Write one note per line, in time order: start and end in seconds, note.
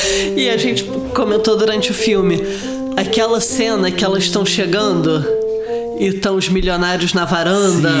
0.01 0.87 G3
0.87 1.08 C4
1.08 1.30 B3
1.31 1.74 A3
1.74 1.96 B3
1.97 2.17 A3
2.17 2.60 G3
2.61 3.05 C4
3.06 3.25 A3
3.25 3.47 A#3
3.50 3.91 C4
3.91 4.78 F3
4.79 5.22 C4
5.23 5.65 A3
5.65 6.09 A#3